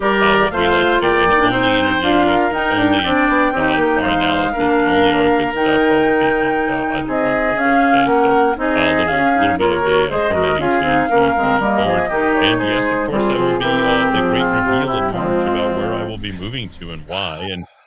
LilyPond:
<<
  \new Staff \with { instrumentName = "flute" } { \time 4/4 \tempo 4 = 119 d''4 f''4 g''2 | f''4 g''2. | f''2. g''4~ | g''2 dis''4 f''4 |
fis''4 dis''4 f''4 cis''4 | dis''4 f''2 dis''4~ | dis''8 cis''8 c''4 gis'4 ais'4 | gis'4 g'4 f'2 | }
  \new Staff \with { instrumentName = "oboe" } { \time 4/4 ais'4 c''4 d''4 c''4~ | c''8 ais'4. d''4 g'4 | c''4 ais'2.~ | ais'2 gis'2 |
ais'4 gis'2 ais'4 | c''8 ais'8 gis'4 ais'4. gis'8 | g'4 gis'4 c'4 g'4~ | g'8 f'4 e'8 c'2 | }
  \new Staff \with { instrumentName = "clarinet" } { \time 4/4 g'4 f'4. dis'16 d'16 dis'4 | f'4 dis'4 d'4 dis'4~ | dis'4 d'2 dis'4~ | dis'2. cis'4~ |
cis'4 dis'4 cis'8 dis'8 f'8 fis'8 | gis'8 fis'8 f'8 dis'8 cis'8 c'8 ais4 | dis'2 f'4 c'4~ | c'2 gis2 | }
  \new Staff \with { instrumentName = "bassoon" } { \time 4/4 g4 a4 ais4 c'4 | d'4 dis'8 d'8 c'8 b8 c'8 ais8 | gis4 ais2 dis4~ | dis2 c'4 cis'4 |
ais4 c'4 cis'4 ais4 | gis4 cis'8 c'8 ais8 gis8 g8 f8 | dis4 gis4 g8 f8 e4 | f4 c4 f2 | }
>>